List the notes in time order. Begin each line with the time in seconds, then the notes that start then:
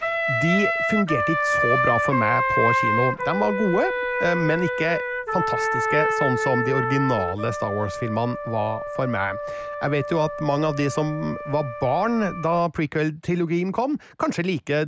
0.00 E5
1.07 D5
2.10 C5
3.19 B4
5.26 A4
7.37 D5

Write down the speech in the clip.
de fungerte ikke så bra for meg på kino. De var gode, eh, men ikke fantastiske, sånn som de originale Star Wars-filmene var for meg. Jeg vet jo at mange av de som var barn da prequel-trilogien kom, kanskje liker